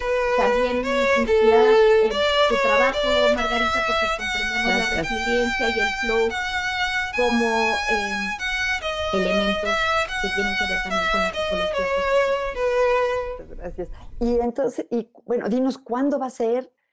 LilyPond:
\new Staff \with { instrumentName = "violin" } { \time 4/4 \tempo 4 = 143 b'2 cis''4 a'4~ | a'4 d''4 cis''4 d''4 | e''2 fis''2 | g''2. fis''4~ |
fis''4 gis''2. | fis''4 dis''2 e''4 | fis''2 e''4 dis''4 | cis''2 b'2 | }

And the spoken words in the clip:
también inspiradas en tu trabajo, Margarita, porque comprendemos la resiliencia y el flow como em, elementos que tienen que ver también con la psicología positiva. Muchas gracias. Y entonces, y bueno, dinos cuándo va a ser